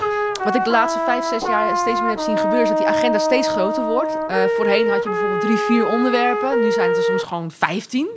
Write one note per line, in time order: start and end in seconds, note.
0.00 0.36 G#4
0.39 0.70 F#4
0.70 1.42 E4
1.44 2.16 F4
2.16 4.32 D#4
4.32 5.04 A#4
5.05 6.50 G#4
6.50 7.23 A#4